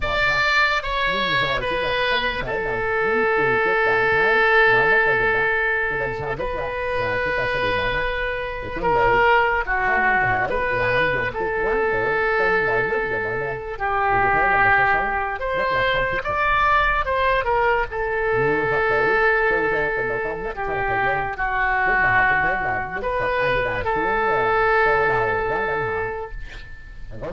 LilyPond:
\new Staff \with { instrumentName = "oboe" } { \time 4/4 \tempo 4 = 73 d''4 cis''4 b'4 a'4~ | a'2.~ a'8. b'16~ | b'2~ b'8. ais'4 fis'16~ | fis'8. b'4 a'2~ a'16~ |
a'8. g'2 c''4 d''16~ | d''8. c''8 ais'8 a'2~ a'16~ | a'4 g'4 fis'2 | b'4 a'2. | }